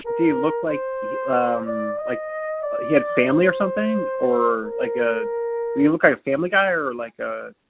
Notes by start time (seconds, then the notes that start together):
0.04 A#4
0.67 C5
1.65 D5
1.98 D#5
2.62 D5
3.27 C5
4.62 A#4